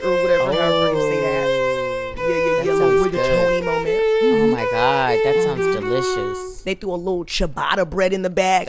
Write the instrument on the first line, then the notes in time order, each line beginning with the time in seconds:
violin
0.00 C5
0.51 D5
0.93 C5
2.16 B4
2.64 G4
3.13 C5
3.61 A#4
3.85 A4
4.57 B4
5.07 A4
5.56 G4
5.81 F#4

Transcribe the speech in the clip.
or whatever, however you say that. Oh, Yeah, yeah, yeah. A little sounds good. rigatoni moment. Mm. Oh my god, that sounds Mm-hmm. delicious. They threw a little ciabatta bread in the bag.